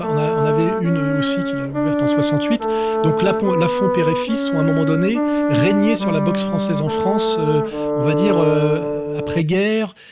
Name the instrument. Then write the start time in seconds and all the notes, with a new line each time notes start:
bassoon
0.02 A3
0.82 C#4
1.73 D4
2.59 A3
3.42 B3
4.25 C#4
5.13 D4
5.98 G3
6.85 A3
7.70 D3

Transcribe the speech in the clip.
en, avait une aussi qu'il a ouverte en 68. Donc Lafont père et fils ont à un moment donné régné sur la boxe française en France, euh, on va dire euh, après-guerre,